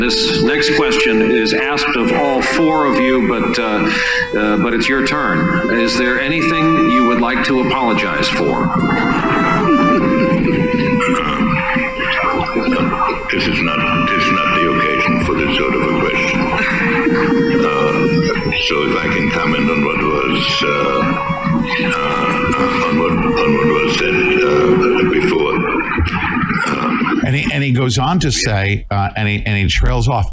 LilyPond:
\new Staff \with { instrumentName = "viola" } { \time 4/4 \tempo 4 = 75 a'2~ a'8 b'8 c''4 | b'2 c''2 | d''4 c''2 f''8 e''8 | d''8 c''8 b'4 c''2~ |
c''4 d''2 c''4~ | c''4 ais'2 b'4~ | b'4 cis''2 b'4~ | b'4 ais'4 fis'2 | }